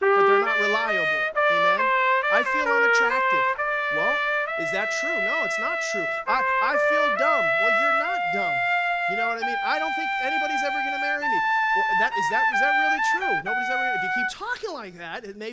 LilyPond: \new Staff \with { instrumentName = "trumpet" } { \time 4/4 \tempo 4 = 134 g'4 d''4 dis''4 d''4 | c''4 d''8 c''8 ais'4 c''4 | d''2 e''2~ | e''2 c''4 d''4 |
e''2 f''2~ | f''4 g''2.~ | g''4 a''2 ais''8 a''8 | g''4 a''8 g''8 fis''2 | }